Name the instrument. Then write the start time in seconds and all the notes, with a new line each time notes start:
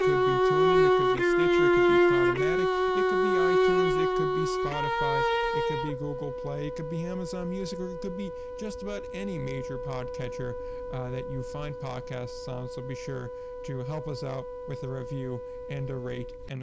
violin
0.00 F#4
1.18 F4
2.36 F#4
4.71 A#4
5.88 B4